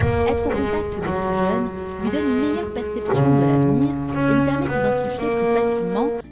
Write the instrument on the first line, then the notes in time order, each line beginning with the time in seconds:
double bass
0.00 A#3
0.52 G#3
1.05 F#3
2.05 G#3
3.13 C#3
4.14 C#4
4.67 B3
5.18 A#3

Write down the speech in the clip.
Être au contact des plus jeunes lui donne une meilleure perception de l'avenir et lui permet d'identifier plus facilement